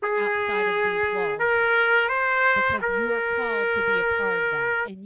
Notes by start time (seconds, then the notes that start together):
0.02 G#4
1.39 A#4
2.09 C5
2.81 A#4